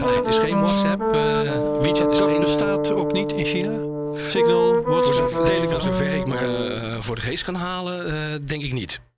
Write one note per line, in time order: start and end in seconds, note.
0.00 0.23 B3
0.23 0.47 A3
0.49 0.97 G3
0.98 1.45 A3
1.45 4.34 D3
4.34 4.82 A#3
4.83 5.30 B3
5.30 5.79 E3
5.82 6.27 F#3
6.27 6.75 B2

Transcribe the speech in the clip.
Nee, het is geen WhatsApp. WeChat dat, is dat geen, bestaat ook niet in China? Signal, WhatsApp, voor zover, Telegram? Nee, voor zover ik me voor de geest kan halen, denk ik niet.